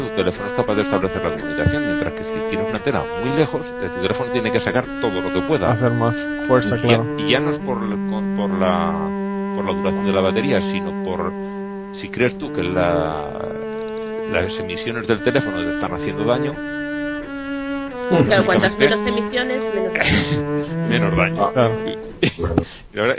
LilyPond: \new Staff \with { instrumentName = "cello" } { \time 4/4 \tempo 4 = 87 a8 b8 cis'8 a8 d'4 a4 | ais4 b2 cis'4 | d'2 d4 g4~ | g1~ |
g2 d4 a4~ | a2 d'4 d4 | d'4 cis'4 b8 a8 gis4 | a4 d4 e4 a4 | }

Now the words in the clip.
tu teléfono es capaz de establecer la comunicación, mientras que si tienes una antena muy lejos, eh, tu teléfono tiene que sacar todo lo que pueda. Hacer más fuerza, claro. y ya no es por, por, la, por la duración de la batería, sino por si crees tú que la, las emisiones del teléfono te están haciendo daño, Claro, cuantas menos emisiones, menos daño. menos daño. Ah. la verdad,